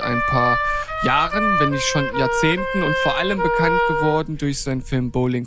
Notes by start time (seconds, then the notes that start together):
0.00 D5
0.87 D#5
1.30 D5
1.70 C5
2.12 A#4
2.56 C5
3.37 A#4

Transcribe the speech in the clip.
ein paar Jahren, wenn nicht schon Jahrzehnten und vor allem bekannt geworden durch seinen Film Bowling